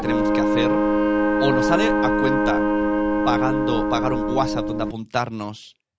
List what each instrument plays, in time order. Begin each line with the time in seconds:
0.00 bassoon G#3, clarinet D#4, oboe C5, flute G#5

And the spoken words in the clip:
tenemos que hacer? ¿O nos sale a cuenta pagando, pagar un WhatsApp donde apuntarnos,